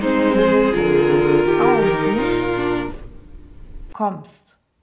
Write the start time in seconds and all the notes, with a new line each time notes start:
0.00 G#3 C4 D#4 C5
0.36 G#4
0.72 D3 F4 A#4
1.45 D#3 G4
1.79 D#4
2.16 A#2 F4
2.56 D4